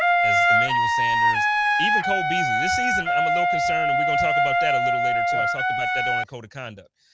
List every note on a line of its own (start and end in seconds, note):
0.00 0.67 F5
0.68 1.34 A#5
1.34 2.02 G#5
2.03 3.04 F#5
3.05 5.57 F5
5.57 6.24 F#5